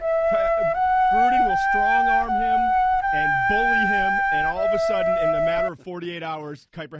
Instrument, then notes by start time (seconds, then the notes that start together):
flute
0.00 E5
0.74 F#5
1.48 G5
2.26 F#5
3.01 G5
4.55 E5